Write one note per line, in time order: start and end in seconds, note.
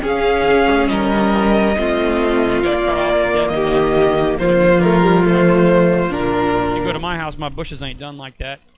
0.00 1.74 C#4
0.00 0.88 C#4
0.00 0.89 G#4
0.07 0.87 F5
0.87 1.75 G3
0.87 1.77 A#4
0.87 2.61 D#5
1.76 2.63 A3
1.76 2.63 C4
1.76 3.52 F4
2.63 3.49 A#3
2.63 4.82 A#3
2.63 3.48 D5
3.48 4.36 D#3
3.48 4.35 D#5
3.55 4.39 G4
4.39 6.09 F3
4.39 7.00 F4
4.39 4.81 C5
4.81 5.02 A3
4.81 5.24 A#4
5.02 5.23 G3
5.23 6.10 A3
5.23 6.12 C5
6.09 6.95 A#2
6.09 6.97 D4
6.09 6.99 A#4